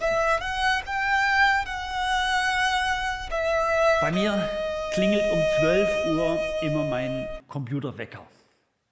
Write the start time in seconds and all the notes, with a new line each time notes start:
0.00 E5
0.40 F#5
0.86 G5
1.65 F#5
3.30 E5
4.12 D#5